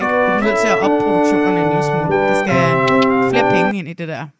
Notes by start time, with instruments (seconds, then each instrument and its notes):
0.00 tuba B3, trombone F#4, horn B4, trumpet D5
0.41 tuba C#4, trombone E4, horn A4, trumpet E5
0.81 trombone D4, tuba D4, trumpet F#5
1.61 tuba D3
2.07 tuba G3, horn B4, trumpet G5
2.46 tuba C3, trombone C4, horn G4, trumpet E5
2.88 tuba C4
3.10 trumpet F5
3.32 tuba B3, trombone D4, trumpet G5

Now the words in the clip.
ikke? Vi bliver nødt til at op produktionerne en lille smule. Der skal flere penge ind i det der.